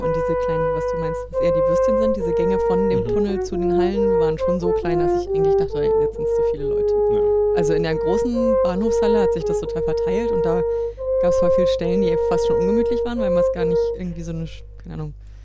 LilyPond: \new Staff \with { instrumentName = "horn" } { \time 4/4 \tempo 4 = 137 b'2. c''4~ | c''4 ais'2 gis'8 fis'8 | f'4 ais'4 c''8 a'8 f'4 | g'4 a'4 ais'4 gis'4~ |
gis'2 ais'4 c''4 | ais'4. gis'8 ais'2~ | ais'4 c''2 ais'4~ | ais'2 c''4 ais'4 | }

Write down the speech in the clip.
Und diese kleinen, was du meinst, was eher die Würstchen sind, diese Gänge von dem Mhm. Tunnel zu den Hallen waren schon so klein, dass ich eigentlich dachte, jetzt sind es zu viele Leute. Ja. Also in der großen Bahnhofshalle hat sich das total verteilt und da gab es voll viele Stellen, die fast schon ungemütlich waren, weil man es gar nicht irgendwie so eine, keine Ahnung,